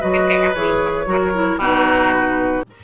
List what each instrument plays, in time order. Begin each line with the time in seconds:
0.00 bassoon F#3, clarinet F#4, oboe B4, flute D#5
0.54 bassoon E3, clarinet G#4, flute C#5
1.06 bassoon F#3, clarinet F#4, oboe A#4
1.33 clarinet E4
1.57 bassoon B2, clarinet D#4, oboe F#4, flute B4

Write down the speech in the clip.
Mungkin kayak ngasih masukan-masukan gitu.